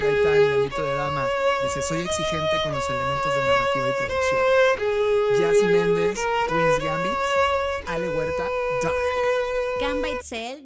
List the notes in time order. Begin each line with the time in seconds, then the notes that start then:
0.00 G#4
0.70 C#5
2.05 D#5
2.73 C#5
4.08 C5
4.78 G#4
6.15 A#4
6.48 B4
6.79 C#5
7.85 B4